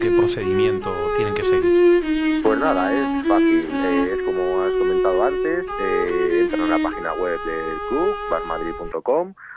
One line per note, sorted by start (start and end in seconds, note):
0.00 0.36 F4
0.40 0.81 F#4
0.81 1.41 G#4
1.41 1.61 F#4
1.61 2.01 F4
2.01 2.42 D#4
2.43 3.24 C#4
3.24 3.64 E4
3.69 4.06 C#4
4.06 5.67 F#4
5.67 6.08 G#4
6.09 6.29 F#4
6.30 6.49 F4
6.49 6.90 D#4
6.91 8.92 G#4